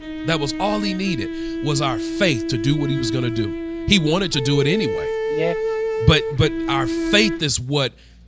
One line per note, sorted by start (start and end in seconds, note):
0.00 1.02 D#4
1.04 4.33 E4
4.33 6.36 A4
6.38 7.40 E4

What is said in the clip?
That was all he needed was our faith to do what he was going to do. He wanted to do it anyway. Yes. But but our faith is what